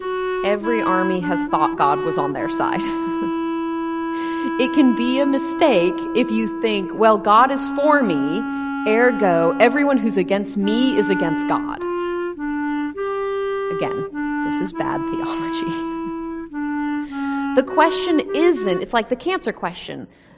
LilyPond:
\new Staff \with { instrumentName = "clarinet" } { \time 4/4 \tempo 4 = 102 fis'4 e'4 d'8 e'8 fis'4 | e'1~ | e'1~ | e'8 cis'2.~ cis'8~ |
cis'2 d'2 | f'4 d'4 g'2 | d'4 e'2. | d'4 cis'4 fis'4 g'8 fis'8 | }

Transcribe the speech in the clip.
every army has thought God was on their side. it can be a mistake if you think, well, God is for me, ergo, everyone who's against me is against God. Again, this is bad theology. the question isn't, it's like the cancer question.